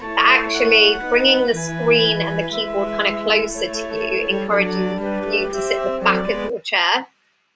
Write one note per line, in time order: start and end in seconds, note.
0.00 1.00 A3
0.00 0.99 E4
0.00 0.97 C#5
0.00 0.50 A5
0.53 1.52 F#5
0.97 1.51 B3
0.97 1.49 D#4
0.97 3.47 B4
1.50 2.49 E3
1.50 4.50 E4
1.50 2.51 G#5
2.49 3.49 G#3
2.49 3.51 E5
3.49 4.24 A3
3.49 4.99 A4
3.49 4.50 C#5
4.29 4.50 G3
4.50 4.98 F#3
4.50 5.50 D4
4.50 5.00 D5
4.98 5.23 G3
4.98 5.99 G4
4.98 5.51 B4
5.24 5.49 A3
5.52 6.27 C4
5.52 6.01 C4
5.52 6.01 E5
5.99 6.24 F#3
5.99 6.24 A4
5.99 6.50 D5
6.24 6.49 G#3
6.24 6.50 B3
6.24 6.50 B4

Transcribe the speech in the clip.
But actually, bringing the screen and the keyboard kind of closer to you encourages you to sit at the back of your chair.